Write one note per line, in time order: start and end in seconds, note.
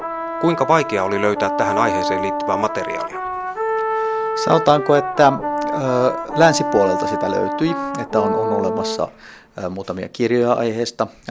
0.00 1.33 E4
1.33 2.66 D4
2.66 3.11 E4
3.11 3.56 F#4
3.56 4.68 A4
4.72 4.95 G4
4.95 5.15 F#4
5.15 5.38 E4
5.41 5.83 D4
5.83 6.28 E4
6.31 7.64 D4
7.64 8.09 C#4
8.11 9.01 A3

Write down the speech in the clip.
Kuinka vaikea oli löytää tähän aiheeseen liittyvää materiaalia? Sanotaanko, että länsipuolelta sitä löytyi, että on, on olemassa muutamia kirjoja aiheesta.